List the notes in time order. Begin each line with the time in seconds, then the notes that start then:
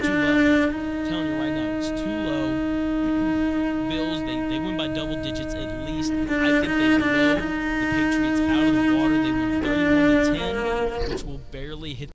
0.00 D4
0.71 D#4
6.27 D4
6.65 D#4
7.00 D4
7.39 D#4
9.64 D4
10.36 A#3